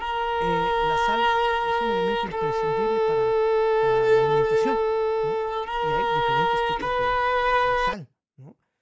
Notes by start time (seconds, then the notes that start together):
0.00 A#4
2.31 A4
5.66 A#4
6.81 B4